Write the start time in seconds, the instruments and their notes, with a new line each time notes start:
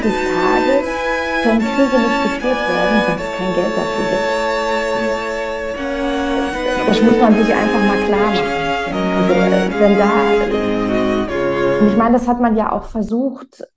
0.00 cello D#4, viola F#4, violin B4 A5
0.80 cello E4, viola E4, violin G#5
1.59 cello C#4, violin C#5 A5
2.39 cello B3, violin D5 G#5
3.17 cello A3, violin C#5 A5
5.75 cello A#3, viola C#4, violin F#5
6.51 cello B3, viola D#4, violin B4
6.91 violin A4
7.30 cello C4, violin G#4 G#5
8.12 viola C#4, cello C#4, violin F5
8.91 cello F#3, violin A#4 D#5
9.29 violin F5
9.49 violin F#5
9.70 cello G#3, violin G#4 F5
10.47 cello G#2, viola C4, violin D#5
10.88 violin F#4
11.27 cello C#3, viola G#3, violin F4 C#5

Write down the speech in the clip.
des Tages können Kriege nicht geführt werden, wenn es kein Geld dafür gibt. Hm. Das Absolut. muss man sich einfach mal klar Absolut. machen. Ja, also äh, wenn da, äh, und ich meine, das hat man ja auch versucht,